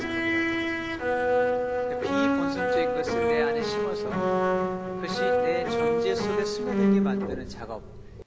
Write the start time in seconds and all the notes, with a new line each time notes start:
0.00 E4
0.99 B3
2.05 C#4
2.56 B3
3.08 A#3
3.60 G#3
4.12 F#3
5.14 B3
5.67 A#3
6.19 G#3
6.70 G3